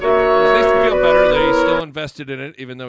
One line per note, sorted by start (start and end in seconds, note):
0.00 0.90 A#3
0.00 1.36 F#4
0.00 0.91 C#5
0.00 0.89 E5
0.89 1.80 B3
0.89 1.34 B4
0.89 1.34 D5
1.34 1.81 E4
1.34 1.80 A#4
1.34 1.81 C#5